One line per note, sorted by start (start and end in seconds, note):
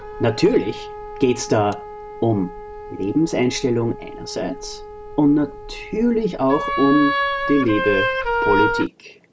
0.00 6.47 G#4
6.48 7.66 C#5
7.67 8.25 C5
8.25 8.83 A#4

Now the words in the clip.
natürlich geht es da um Lebenseinstellung einerseits und natürlich auch um die liebe Politik.